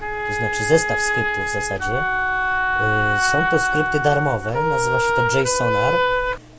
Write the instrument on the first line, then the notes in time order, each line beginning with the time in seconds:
oboe
0.00 G#4
1.79 F#4
4.53 A#4
5.44 B4